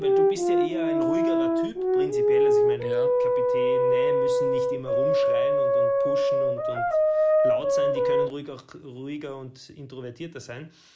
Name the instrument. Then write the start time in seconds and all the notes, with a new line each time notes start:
horn
0.00 G4
0.35 F4
0.68 E4
1.75 F#4
2.08 G#4
2.79 B4
4.84 C#5
6.57 D#5
6.75 F5
6.91 D#5
7.61 C#5
7.94 B4